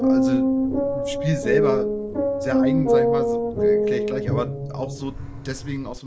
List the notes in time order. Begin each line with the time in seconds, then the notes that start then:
0.00 C4
0.73 C#4
1.43 G#3
2.14 C#4
2.49 C4
2.85 A#3
3.56 G#3
4.27 C#3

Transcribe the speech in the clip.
Also ein Spiel selber sehr eigen, sag ich mal, so, erkläre ich gleich, aber auch so deswegen auch so